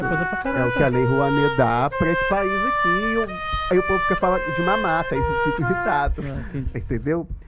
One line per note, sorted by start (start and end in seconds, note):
0.00 0.44 F#4
0.44 0.91 B4
0.91 1.84 A#4
1.91 2.35 C5
2.35 3.27 D5
3.27 3.73 D#5
3.74 4.21 D5
4.21 5.14 C5
5.14 5.60 A#4
5.60 6.07 F4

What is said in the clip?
é coisa pra É caraca. o que a Lei Rouanet dá para esse país aqui. E eu- aí o povo fica falando de uma mata, aí eu fico irritado. Ah. Entendeu?